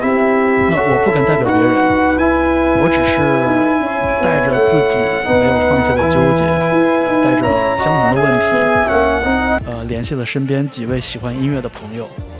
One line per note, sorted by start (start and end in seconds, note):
0.00 0.71 C4
0.00 0.72 E4
0.00 0.74 G4
0.00 1.45 E5
0.71 1.43 C#4
0.71 1.09 F#4
0.71 1.46 A4
1.09 1.44 E4
1.44 2.17 D#4
1.44 2.16 F#4
1.44 3.81 B4
1.44 2.18 F#5
2.17 3.43 E4
2.17 5.24 E4
2.17 4.52 G#5
3.45 3.80 D#4
3.80 4.16 C#4
3.80 5.26 C#5
4.20 4.54 B3
4.52 5.26 A3
4.52 5.96 F#5
5.24 5.99 B3
5.24 5.97 D#4
5.24 7.42 B4
5.96 6.71 E3
5.96 7.78 E4
5.96 7.41 G#5
6.71 7.06 E4
7.06 7.42 D#4
7.42 8.51 C#4
7.42 7.78 C#5
7.42 8.14 A#5
7.78 8.14 F#4
7.78 8.14 D#5
8.15 8.86 G#4
8.15 9.23 E5
8.15 8.87 G#5
8.51 8.87 B3
8.86 9.24 A#3
8.86 9.22 C#4
8.86 9.58 F#5
9.23 9.58 C4
9.23 9.58 D#4
9.23 9.58 D#5